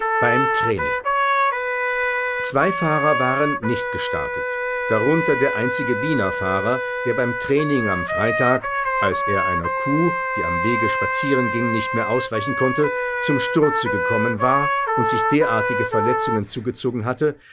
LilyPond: \new Staff \with { instrumentName = "trumpet" } { \time 4/4 \tempo 4 = 117 a'4. b'8 cis''4 b'4~ | b'4 cis''2 b'4~ | b'1~ | b'2~ b'8. cis''4 dis''16~ |
dis''8. cis''8 c''8 cis''4 c''4~ c''16~ | c''1 | cis''4 b'4. a'8 b'4 | cis''4 a'4 b'4 a'4 | }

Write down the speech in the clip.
beim Training. Zwei Fahrer waren nicht gestartet, darunter der einzige Wiener Fahrer, der beim Training am Freitag, als er einer Kuh, die am Wege spazieren ging, nicht mehr ausweichen konnte, zum Sturze gekommen war und sich derartige Verletzungen zugezogen hatte,